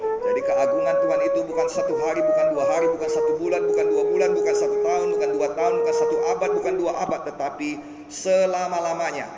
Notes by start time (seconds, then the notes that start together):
0.00 A4
0.20 B4
0.39 C#5
1.50 B4
1.71 C#5
1.89 A#4
2.13 D#5
2.54 C#5
2.74 B4
2.98 A#4
3.41 G#4
5.56 A#4
6.41 G#4
6.62 F#4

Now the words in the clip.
Jadi keagungan Tuhan itu bukan satu hari, bukan dua hari, bukan satu bulan, bukan dua bulan, bukan satu tahun, bukan dua tahun, bukan satu abad, bukan dua abad, tetapi selama-lamanya